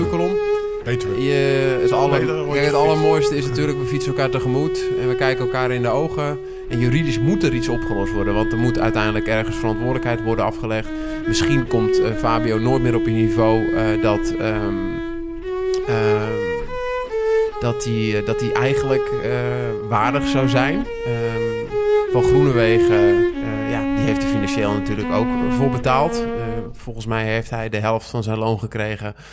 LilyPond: \new Staff \with { instrumentName = "viola" } { \time 4/4 \tempo 4 = 72 gis'4 fis'2 gis'4 | fis'1 | e'1~ | e'4 dis'8 e'8 fis'8 dis'8 e'4~ |
e'2~ e'8 fis'8 gis'8 ais'8 | b'8 a'8 gis'2. | cis'4 ais'4 gis'8 fis'8 f'4 | cis'2 b4 ais4 | }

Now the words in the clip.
Heukelom. Je, het, aller, kijk, het allermooiste is natuurlijk, we fietsen elkaar tegemoet en we kijken elkaar in de ogen. En juridisch moet er iets opgelost worden, want er moet uiteindelijk ergens verantwoordelijkheid worden afgelegd. Misschien komt uh, Fabio nooit meer op een niveau uh, dat... Um, um, dat hij dat die eigenlijk uh, waardig zou zijn. Um, van Groenewegen, uh, ja, die heeft er financieel natuurlijk ook voor betaald. Uh, volgens mij heeft hij de helft van zijn loon gekregen